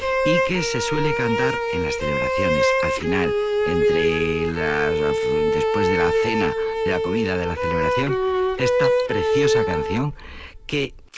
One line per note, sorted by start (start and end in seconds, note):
0.00 0.50 C5
0.53 1.99 A#4
1.99 3.00 C5
3.02 4.53 G#4
4.54 7.55 A4
7.55 8.06 B4
8.07 8.58 F#4
8.58 9.08 B4
9.08 10.08 A4